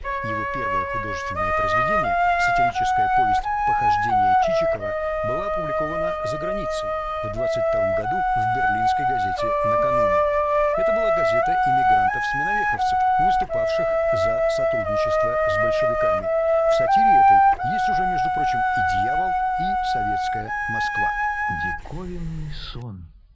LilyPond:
\new Staff \with { instrumentName = "flute" } { \time 4/4 \tempo 4 = 88 cis''2 dis''4 f''4 | fis''4 gis''4 fis''8 e''8 dis''4~ | dis''2~ dis''8. e''4 fis''16~ | fis''4.~ fis''16 d''2 e''16~ |
e''8. fis''4 gis''4 fis''4 e''16~ | e''4.~ e''16 dis''2 e''16~ | e''8. g''4 fis''2~ fis''16~ | fis''2 gis''2 | }